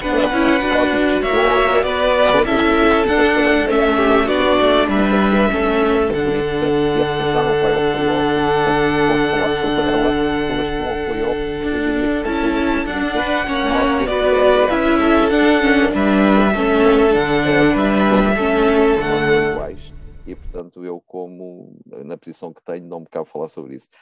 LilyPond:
<<
  \new Staff \with { instrumentName = "violin" } { \time 4/4 \tempo 4 = 98 fis''2 e''4 d''4 | e''4 fis''4 e''4 d''4 | e''2 fis''2~ | fis''1~ |
fis''1 | a''4 fis''2 d''4 | e''4 fis''4 e''2 | fis''4 e''2 fis''4 | }
  \new Staff \with { instrumentName = "violin" } { \time 4/4 b'2 cis''4 b'4 | a'2~ a'8 g'8 fis'4 | b'4 a'2.~ | a'1~ |
a'1~ | a'4. b'8 cis''4 b'4~ | b'8 a'4. b'4 a'4~ | a'4 b'4 a'2 | }
  \new Staff \with { instrumentName = "viola" } { \time 4/4 d'8 e'8 fis'2. | e'4 d'4 cis'4 d'4~ | d'4 cis'4 d'2~ | d'1~ |
d'1 | e'4 d'4 cis'4 fis'4 | e'4 d'8 cis'8 d'4 cis'4 | d'2 cis'4 a4 | }
  \new Staff \with { instrumentName = "cello" } { \time 4/4 b8 cis'8 d'4 ais4 b4 | cis'4 d'4 a4 b8 a8 | g4 a4 d2~ | d1~ |
d2. d'4 | cis'4 d'4 ais4 b4 | cis'4 d'4 g4 a4 | d4 g4 a4 d4 | }
>>